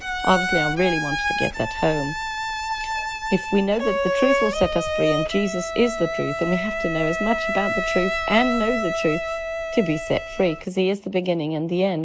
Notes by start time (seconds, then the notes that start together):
0.00 F#5
0.76 G#5
1.53 A5
3.79 C#5
4.52 D#5
5.30 E5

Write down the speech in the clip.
obviously, I really wanted to get that home if we know that the truth will set us free and Jesus is the truth, then we have to know as much about the truth and know the truth to be set free because he is the beginning and the end.